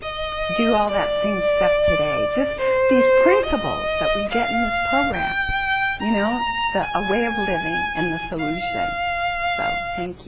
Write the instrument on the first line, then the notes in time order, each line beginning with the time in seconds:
violin
0.02 D#5
0.88 D5
2.58 C5
3.43 D#5
4.30 F5
5.13 G5
5.99 A#5
6.82 G#5
8.38 F5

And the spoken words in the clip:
do all that same stuff today. Just these principles that we get in this program, you know, the a way of living and the solution. So thank